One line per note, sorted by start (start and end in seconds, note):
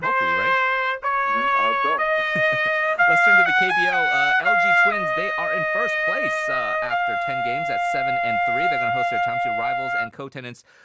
0.02 1.00 C5
1.02 1.98 C#5
1.98 2.96 D#5
2.98 3.45 F5
3.45 3.69 F#5
3.69 3.92 G#5
3.92 4.41 F#5
4.44 4.91 F5
4.91 6.88 D#5
6.90 10.10 F5